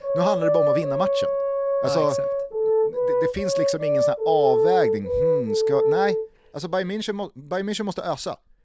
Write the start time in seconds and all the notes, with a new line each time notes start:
0.00 C#5
0.39 D5
0.81 C#5
2.51 A4
2.92 B4
3.35 C#5
3.78 D5
4.17 A4
5.04 B4
5.46 A4